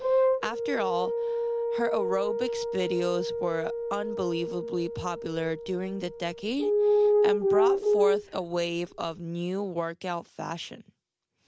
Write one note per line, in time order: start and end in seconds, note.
0.00 0.41 C5
0.41 6.57 A#4
6.59 7.40 G#4
7.40 7.81 G4
7.82 8.23 G#4